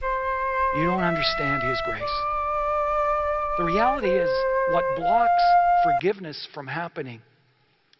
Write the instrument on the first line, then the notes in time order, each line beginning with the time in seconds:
flute
0.01 C5
0.97 E5
2.00 D5
4.01 C5
5.00 F5